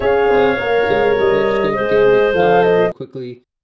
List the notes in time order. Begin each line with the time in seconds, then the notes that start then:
0.00 C#4 G#4 C#5 F5
0.29 C4
0.56 A#3 A#4
0.89 G#3
1.17 G3 D#5
1.74 G#3 G#4 C5
2.32 F3 A4 F5
2.62 D#5